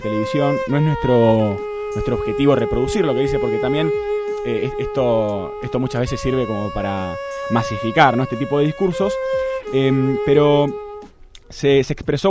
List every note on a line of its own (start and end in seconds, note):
0.00 0.69 C5
0.69 1.39 A#4
1.39 6.03 G#4
6.05 8.90 C#5
8.91 9.62 C5
9.63 11.06 G#4